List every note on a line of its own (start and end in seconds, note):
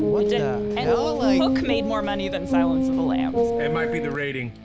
0.00 0.83 G#3
0.84 1.20 A#3
1.20 1.62 C4
1.66 2.49 C#4
2.49 3.32 C4
3.33 4.15 A#3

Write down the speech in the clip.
What it did. the and hell? Hook, Like- Hook made more money than Silence of the Lambs. It might be the rating.